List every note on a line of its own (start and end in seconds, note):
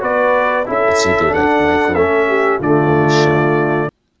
0.00 0.67 B3
0.00 0.65 F#4
0.00 0.66 B4
0.00 0.67 D5
0.66 1.33 C#4
0.66 1.28 E4
0.66 2.27 A4
0.66 1.33 E5
1.28 1.92 D4
1.28 1.95 D4
1.28 1.94 F#5
1.94 2.59 A3
1.94 2.61 C#4
1.94 2.59 E5
2.27 2.58 G4
2.58 3.89 D3
2.58 3.89 A3
2.58 3.87 F4
2.58 3.89 D5